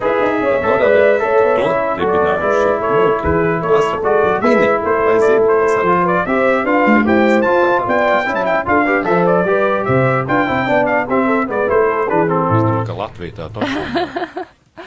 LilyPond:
<<
  \new Staff \with { instrumentName = "trumpet" } { \time 4/4 \tempo 4 = 149 e''1~ | e''4 d''2 cis''4 | b'4 cis''4 d''4 e''4 | c''4 d''8 c''4. d''8 e''8~ |
e''8 f''4 g''4 a''4 g''8~ | g''8. a''16 g''8 f''4 e''8 d''4~ | d''8 e''4 g''4. f''8 e''8~ | e''8 d''8 c''4 b'8 a'4. | }
  \new Staff \with { instrumentName = "horn" } { \time 4/4 b'4 cis''4 d''4 cis''4~ | cis''4 a'4 b'4 a'4 | gis'4 a'2 b'4 | a'2. b'8 c''8~ |
c''8 b'4 c''2 d''8~ | d''8 e''4 a'8 b'8 c''4 b'8~ | b'8 c''4 b'8 c''8 d''4 g'8 | a'8 b'4 a'8 gis'4 e'4 | }
  \new Staff \with { instrumentName = "trombone" } { \time 4/4 gis'4. a'8 b'4 a'4 | e'4 fis'4 e'2~ | e'2 fis'4 e'4~ | e'2~ e'8 f'4 g'8~ |
g'8 f'4 g'4 f'4.~ | f'8 e'4 f'8 g'8 a'4 g'8~ | g'4. f'8 e'8 d'4 c'8~ | c'8 b8 e'4 d'8 c'4. | }
  \new Staff \with { instrumentName = "tuba" } { \time 4/4 e'8 dis'8 cis'4 gis4 a8 b8 | cis'4 fis4 gis4 a4 | e4 a4 gis8 fis8 gis4 | a2~ a8 f4 c'8~ |
c'8 d'4 e'4 f'4 b8~ | b8 cis'4 d'4 f4 g8~ | g8 c4 d'8 c'8 b4 c'8~ | c'8 gis8 a4 e4 a,4 | }
>>